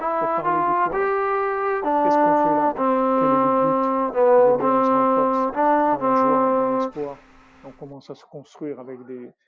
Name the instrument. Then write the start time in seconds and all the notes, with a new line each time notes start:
trombone
0.00 E4
0.44 F4
0.92 G4
1.83 D4
2.77 C4
4.13 B3
4.60 C4
5.53 D4
5.99 C4